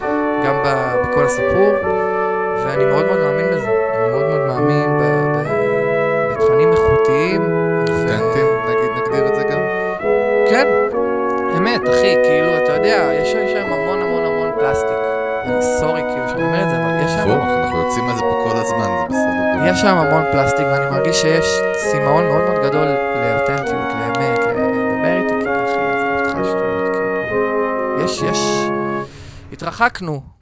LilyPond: <<
  \new Staff \with { instrumentName = "trumpet" } { \time 4/4 \tempo 4 = 66 d''2. e''4~ | e''4 d''4 e''4 cis''4 | b'4 cis''4 dis''4 e''4 | cis''4 dis''4 e''2 |
fis''2 gis''4 fis''8 b''8 | ais''4 gis''8 fis''8 f''4 dis''4~ | dis''4 f''4 fis''8 f''8 dis''4 | f''4 dis''2 cis''4 | }
  \new Staff \with { instrumentName = "horn" } { \time 4/4 a'4 b'8 cis''8 d''2 | cis''4 a'4 b'4 a'4 | gis'4 a'2 gis'4 | fis'2 e'8 fis'8 gis'4 |
cis''4 b'2. | cis''4 dis''4 cis''2 | c''4 cis''4 ais'4. gis'8~ | gis'4 ais'4 gis'8 fis'8 f'4 | }
  \new Staff \with { instrumentName = "trombone" } { \time 4/4 fis'4. g'8 a'4 b'4 | a'8 g'8 fis'4 e'2~ | e'2 fis'4 b4 | cis'4 b2 e'4~ |
e'4 dis'4 e'4 fis'4~ | fis'8 f'8 dis'4 gis'4 ais'4 | gis'2 cis'4 dis'4 | cis'2 c'4 gis4 | }
  \new Staff \with { instrumentName = "tuba" } { \time 4/4 d'8 cis'8 b4 fis4 g4 | a4 d4 gis4 a4 | e4 a4 gis8 fis8 gis4 | ais4 b4 gis4 cis'8 b8 |
a4 b4 e4 b4 | ais4 c'4 cis'4 fis4 | gis4 cis'4 ais4 c'4 | cis'4 fis4 gis4 cis4 | }
>>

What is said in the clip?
גם ב, בכל הסיפור, ואני מאוד מאוד מאמין בזה. אני מאוד מאוד מאמין ב, ב, בתכנים איכותיים. ו- אותנטיים, נגיד- נגדיר את זה גם? כן, אמת, אחי, כאילו, אתה יודע, יש שם המון המון המון פלסטיק. אני סורי כאילו שאני אומר את זה, אבל יש שם... הפוך, אנחנו יוצאים על זה פה כל הזמן, זה בסדר גמור. יש שם המון פלסטיק, ואני מרגיש שיש צימאון מאוד מאוד גדול לאותנטיות, לאמת, לדבר איתי, כי אחי, עזוב אותך שטויות, כאילו... יש, יש... התרחקנו.